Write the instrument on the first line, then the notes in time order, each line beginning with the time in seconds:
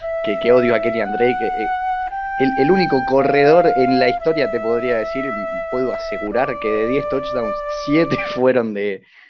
flute
0.00 E5
1.03 F#5
2.10 G5
3.16 F5
4.19 E5
6.30 D5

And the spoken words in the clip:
que, odio a Kenny André. Que, eh, el, único corredor en la historia, te podría decir, puedo asegurar que de 10 touchdowns, 7 fueron de,